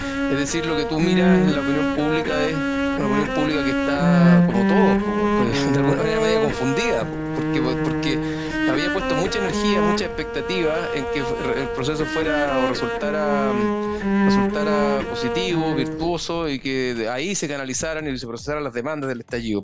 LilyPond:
\new Staff \with { instrumentName = "cello" } { \time 4/4 \tempo 4 = 120 cis'4 ais4 fis4 cis'4 | ais8 c'8 cis'4 gis8 c'8 cis'4 | f4 g4 gis4 cis4 | a4 ais4 dis2~ |
dis4 dis'8 d'8 c'8 ais8 gis4 | ais1 | dis'8 d'8 c'8 ais8 gis2 | g4 gis4 ais4 dis4 | }